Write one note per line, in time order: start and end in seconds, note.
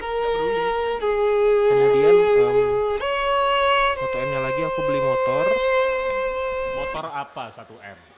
0.00 1.00 A#4
1.00 3.00 G#4
3.00 3.96 C#5
3.96 6.96 C5